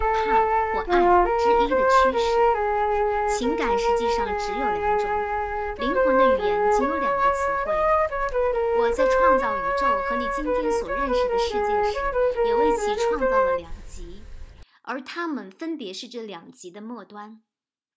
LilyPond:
\new Staff \with { instrumentName = "flute" } { \time 4/4 \tempo 4 = 141 a'2 f'4 ais'4 | c''4 ais'4 gis'2 | ais'2 gis'2~ | gis'4. cis''8 c''4 gis'4 |
cis''2 dis''4 cis''8 b'8 | ais'4 c''4 cis''2~ | cis''8 b'8 ais'8 cis''8 b'8 ais'8 gis'4 | cis''8 b'8 ais'4 gis'8 ais'8 c''4 | }